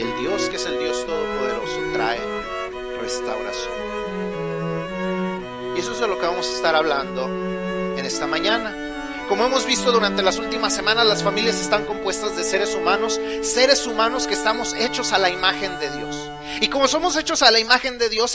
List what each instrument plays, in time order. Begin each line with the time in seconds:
0.00 cello B2, viola D#4, violin F#4 B4
0.25 viola E4, violin C#5
0.51 cello B3, viola F#4, violin B4 D#5
1.05 cello G#3, viola G#4, violin E5
1.60 cello D#3, viola F#4, violin F#5
2.15 cello G#3, viola G#4, violin E5
2.43 cello A#3, viola F#4, violin C#5
2.71 cello B3, violin B4 D#5
3.49 cello A#3
3.75 cello G#3, viola G#4
4.05 cello F#3
4.31 cello E3, violin C#5
4.84 cello F#3, viola F#4, violin A#4
5.37 cello B2, violin B4 D#5
5.95 cello B3
7.00 cello F#3, violin A4 C#5
8.10 cello C#4, viola E4, violin E5
8.63 viola D4, cello D4, violin F#5
8.93 cello C#4
9.17 cello B3, violin B4
9.46 cello A3
9.74 cello G3, violin E5
10.25 cello A3, viola C#4, violin A4
10.78 cello D3, viola D4, violin F#5
11.07 cello E3
11.34 cello F#3
11.63 cello D3
11.89 cello A3, viola C#4, violin E5
13.51 cello D4, viola D4, violin F#5
14.62 cello D3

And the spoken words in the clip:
el Dios que es el Dios Todopoderoso trae restauración. Y eso es de lo que vamos a estar hablando en esta mañana. Como hemos visto durante las últimas semanas, las familias están compuestas de seres humanos, seres humanos que estamos hechos a la imagen de Dios. Y como somos hechos a la imagen de Dios,